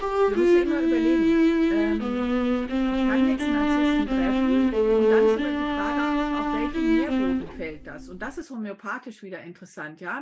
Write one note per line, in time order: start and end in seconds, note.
0.00 0.34 G4
0.35 0.65 F4
0.65 1.99 E4
1.99 2.67 B3
2.69 3.36 C4
3.39 4.06 D4
4.06 4.72 C4
4.72 5.37 A3
5.37 6.72 D4
6.74 7.07 E4
7.07 7.40 C4